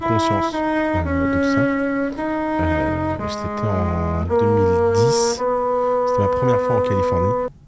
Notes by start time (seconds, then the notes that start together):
0.00 E4
0.52 D#4
1.04 C#4
2.17 D#4
3.18 G#3
4.29 A#3
5.37 B3